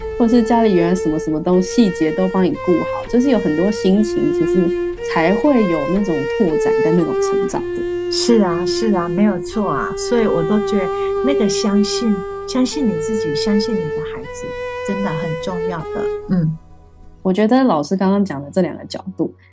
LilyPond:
\new Staff \with { instrumentName = "viola" } { \time 4/4 \tempo 4 = 118 a'2. ais'4~ | ais'4 c''4 ais'4.~ ais'16 f'16~ | f'4.~ f'16 ais'4 c''4 ais'16~ | ais'8. a'4 g'4 f'4~ f'16~ |
f'2~ f'8. g'4~ g'16~ | g'1~ | g'4 a'2. | b'2~ b'8 a'8 gis'4 | }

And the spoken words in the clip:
或者是家里原来什么什么东西细节都帮你顾好，就是有很多心情，其实才会有那种拓展跟那种成长的。是啊，是啊，没有错啊。所以我都觉得那个相信，相信你自己，相信你的孩子，真的很重要的。嗯，我觉得老师刚刚讲的这两个角度，